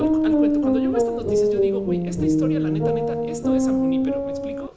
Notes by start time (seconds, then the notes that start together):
0.00 D#4
0.31 D4
0.62 C4
0.93 A#3
1.26 G#3
1.55 G3
1.86 F3
2.17 D#3
2.80 A#3
3.43 C4
4.06 C#4